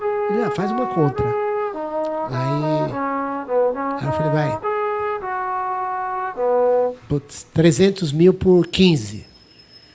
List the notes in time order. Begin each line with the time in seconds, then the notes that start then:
0.00 G#4
0.58 F#4
1.15 G#4
1.73 D#4
2.32 E4
2.60 D#4
2.90 C#4
3.46 B3
3.73 C#4
4.03 D#4
4.63 G#4
5.21 F#4
6.35 B3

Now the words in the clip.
Ele, ah, faz uma contra. Aí, aí eu falei, vai. Putz, 300 mil por 15.